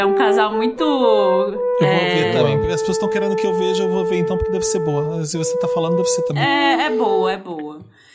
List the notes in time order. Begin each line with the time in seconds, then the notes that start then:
0.00 G4
0.50 A4
0.77 B4
0.99 C5
1.53 B4
2.00 A4
5.33 B4
6.36 E4
6.85 A4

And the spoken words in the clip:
É um casal muito... Eu vou é, ver Eu também, porque as pessoas estão querendo que eu veja, eu vou ver então, porque deve ser boa. Se você tá falando, deve ser também. É, é boa, é boa.